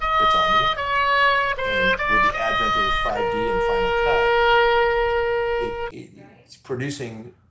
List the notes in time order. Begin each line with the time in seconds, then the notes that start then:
0.00 D#5
0.76 C#5
1.57 C5
1.98 D5
2.33 D#5
3.15 A#4